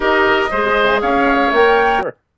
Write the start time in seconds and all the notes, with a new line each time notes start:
0.00 D#4 G4 A#4 D#5
0.50 G#3 G#4 C5
1.01 C#4 C#5 F5
1.52 A#3 A#4 G5